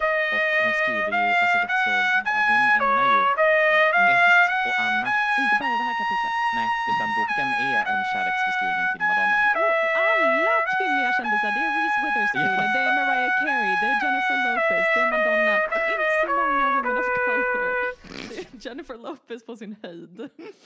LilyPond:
\new Staff \with { instrumentName = "trumpet" } { \time 4/4 \tempo 4 = 107 dis''2 f''4 fis''4 | gis''4 cis''4 dis''4 f''4 | fis''4 gis''4 ais''2~ | ais''4 gis''4 fis''2 |
gis''4 e''2 fis''4 | gis''2 fis''2 | gis''4 fis''4 e''4 dis''4 | e''8 dis''8 cis''4 b'2 | }